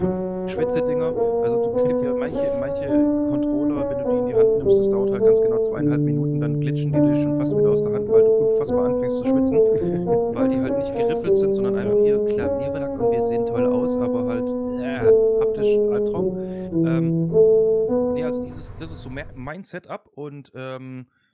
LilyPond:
\new Staff \with { instrumentName = "tuba" } { \time 4/4 \tempo 4 = 104 fis4 b4 ais4 b4 | cis'4 d'4. cis'8 b8 a8 | g4 a4 d2 | d'4 gis4 a4 b4 |
c'8 a8 f8 ais8 c'8 cis'8 ais8 g8~ | g8 gis4 cis'4 ais4 b8~ | b2 a4 gis4 | fis4 e4 a4 b4 | }